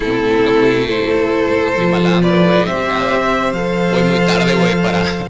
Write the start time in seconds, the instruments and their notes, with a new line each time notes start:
0.00 cello A3, viola C4, violin E4 A4
0.87 viola E4, violin A4 C5
1.76 cello F3, viola F4
2.22 violin B4 D5
2.65 cello C4, viola G4, violin C5 E5
3.52 cello F3, viola A4, violin F5